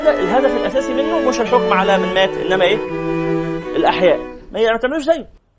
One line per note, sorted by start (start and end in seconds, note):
0.00 0.74 B3
0.00 0.73 D4
0.00 0.71 G#4
0.00 0.36 E5
0.37 0.73 D5
0.71 1.44 A3
0.71 1.44 E4
0.71 2.87 A4
0.71 1.45 C#5
1.44 2.15 F#3
1.44 2.16 A3
1.44 1.82 D5
1.82 2.18 C#5
2.15 2.88 D#3
2.15 2.89 F#4
2.15 4.38 B4
2.89 3.61 E3
2.89 3.61 E4
2.89 3.61 G4
3.62 4.37 B3
3.62 4.34 D#4
3.62 4.34 F#4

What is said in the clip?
الهدف الأساسي منه مش الحكم على من مات إنما إيه؟ الأحياء. ما تعملوش زيه.